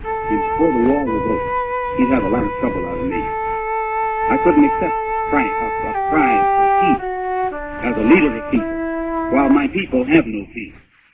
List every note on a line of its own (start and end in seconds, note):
0.03 1.05 A4
1.05 3.10 B4
3.10 5.93 A4
5.93 6.97 G4
6.98 7.50 F#4
7.50 8.54 D4
8.55 9.56 E4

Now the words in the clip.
and before the war was over, he'd have a lot of trouble out of me. I couldn't accept a prize, a, a prize for peace as a leader of people while my people have no peace.